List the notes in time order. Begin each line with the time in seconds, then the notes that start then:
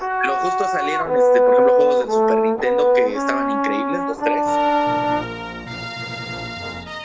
0.00 F#4
1.07 B3
2.05 A3
2.61 B3
3.12 C#4
4.20 D4